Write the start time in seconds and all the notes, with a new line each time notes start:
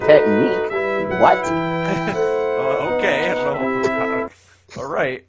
0.00 A3 D#4 F#4 B4
0.69 G3 E4 B4 E5
1.09 F#3 F#5
1.43 E3 G5
2.13 A3 C5 F#5
2.84 B3 D#4 B4
3.53 C4 G4 E5
3.60 E4
3.93 A4